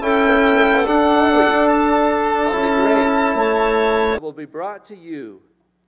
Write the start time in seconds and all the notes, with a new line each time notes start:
0.00 C#4 E4 A4 G5
0.86 D4 F#5
1.67 A5
2.51 C#4 E4
3.34 A3 C#5